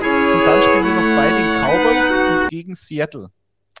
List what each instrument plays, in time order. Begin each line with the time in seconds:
0.00 double bass C#4, clarinet E4, trumpet G#4, violin C#5
0.41 double bass B3
0.82 double bass A3, trumpet C#5, violin F#5
1.66 double bass B3, clarinet D#4, trumpet B4
2.10 trumpet F#4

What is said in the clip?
Und dann spielen sie noch bei den Cowboys und gegen Seattle.